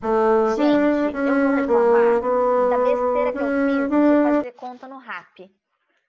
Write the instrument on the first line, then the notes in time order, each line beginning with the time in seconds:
bassoon
0.02 A3
0.57 D4
1.12 C#4
1.67 A#3
2.21 B3
3.34 C#4
3.89 D4